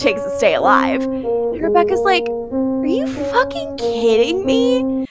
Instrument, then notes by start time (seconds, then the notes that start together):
tuba
0.00 C#4
0.62 C4
1.23 A#3
1.61 G#3
1.89 A#3
2.50 C4
3.16 C#4
3.79 A#3
4.44 C4